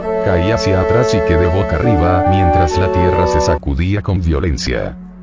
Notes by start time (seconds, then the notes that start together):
0.00 A3 A4 C#5 E5
1.79 D4 D5 F#5
2.23 F#4 G5
2.69 A3 C#5 A5
3.12 B3 D5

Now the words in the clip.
Caí hacia atrás y quedé boca arriba mientras la tierra se sacudía con violencia.